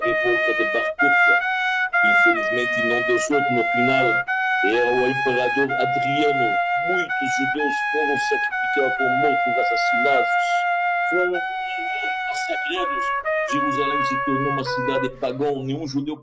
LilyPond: \new Staff \with { instrumentName = "trumpet" } { \time 4/4 \tempo 4 = 127 dis''2 f''4 fis''4 | f''4 dis''2 f''4~ | f''4 fis''4 gis''2 | f''2. fis''4 |
gis''2 fis''4 f''4~ | f''1 | fis''2. cis''4 | dis''8 cis''2~ cis''8 b'4 | }